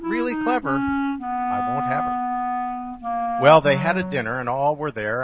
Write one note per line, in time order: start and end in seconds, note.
0.00 0.27 E4
0.27 0.57 D#4
0.62 1.18 C#4
1.18 2.98 B3
3.00 3.60 A#3
3.61 4.21 F#3